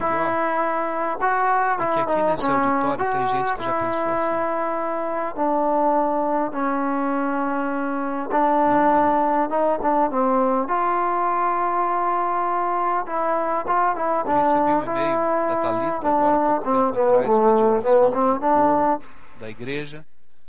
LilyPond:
\new Staff \with { instrumentName = "trombone" } { \time 4/4 \tempo 4 = 101 e'2 fis'4 e'8 dis'8 | cis'4 fis'4 e'2~ | e'4 d'2 cis'4~ | cis'2 d'2 |
dis'8 d'8 c'4 f'2~ | f'2 e'4 f'8 e'8 | d'4 e'2 d'4 | c'8 b8 a4 b8 c'8 d'4 | }